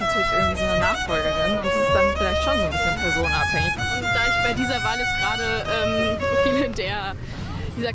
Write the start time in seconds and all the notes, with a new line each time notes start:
0.00 E5
0.56 D#5
0.82 E5
0.94 F#5
1.07 D#5
1.63 C#5
2.15 D#5
2.71 F5
2.97 F#5
3.23 G#5
3.78 F#5
4.02 F5
4.57 F#5
5.64 D#5
6.19 C#5